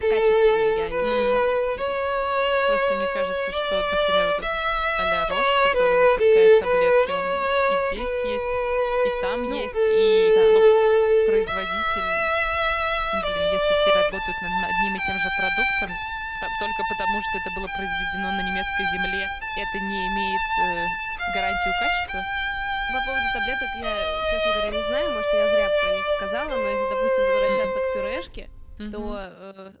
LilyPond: \new Staff \with { instrumentName = "violin" } { \time 4/4 \tempo 4 = 68 a'4 b'4 cis''2 | d''4 e''4 cis''8 b'8 a'8 b'8 | cis''4 b'2 a'4~ | a'4 e''2 d''4 |
a''4 g''4 a''2 | g''2 a''2 | f''4 g''2 dis''4 | d''2 c''2 | }